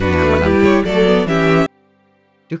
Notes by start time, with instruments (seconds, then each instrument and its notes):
0.00 cello B3, viola D4, violin F#4 B4
0.21 cello A3
0.41 cello G3, viola E4, violin G4
0.62 violin C#5
0.84 cello F#3, viola A3, violin A4 D5
1.05 viola B3
1.25 cello E3, viola C#4, violin G4 E5